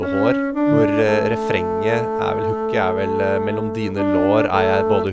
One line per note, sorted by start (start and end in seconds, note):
0.00 0.54 C#4
0.54 1.06 D4
1.06 3.92 A3
3.95 4.49 D4
4.51 5.06 A3